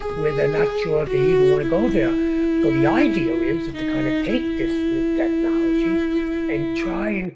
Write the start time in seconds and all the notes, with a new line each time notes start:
0.00 G#4
1.06 F#4
1.61 E4
3.74 D#4
4.28 E4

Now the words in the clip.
where they're not sure they even want to go there. So the idea is, is to kind of take this new technology and try and